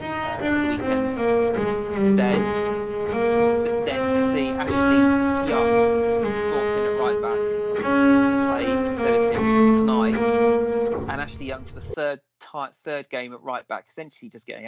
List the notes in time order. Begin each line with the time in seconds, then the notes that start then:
0.00 D#4
0.40 D4
0.80 C4
1.16 A#3
1.56 G#3
1.94 G3
2.35 G#3
3.12 A#3
3.90 C4
4.69 C#4
5.48 A#3
6.23 G#3
7.82 C#4
8.60 C4
8.97 A#3
9.36 A3
10.15 A#3